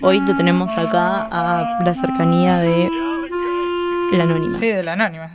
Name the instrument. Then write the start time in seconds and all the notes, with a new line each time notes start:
clarinet
0.00 C#4
0.63 A3
1.34 A#3
1.94 C4
2.61 E4
3.28 F4